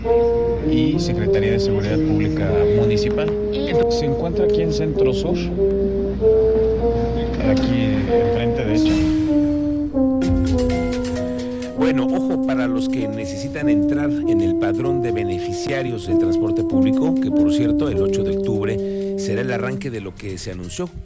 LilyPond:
\new Staff \with { instrumentName = "tuba" } { \time 4/4 \tempo 4 = 97 ais4 dis8 f8 g4 dis4 | gis2 ais4 gis4 | g8 f8 g4 a4 ais4 | c'4 ais4 dis'4 d'4 |
c'4 b2 c'4~ | c'4 cis'4 d'4 e'4 | f'2 e'4 c'4 | d'4 g2. | }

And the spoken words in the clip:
y Secretaría de Seguridad Pública Municipal. Se encuentra aquí en Centro Sur, aquí enfrente de hecho. Bueno, ojo para los que necesitan entrar en el padrón de beneficiarios del transporte público, que por cierto el 8 de octubre será el arranque de lo que se anunció